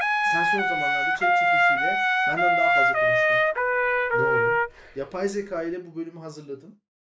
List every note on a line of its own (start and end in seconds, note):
0.00 0.58 G#5
0.58 1.17 F#5
1.20 1.76 F5
1.76 2.35 F#5
2.37 2.94 F5
2.94 3.52 D#5
3.56 4.10 B4
4.10 4.69 A#4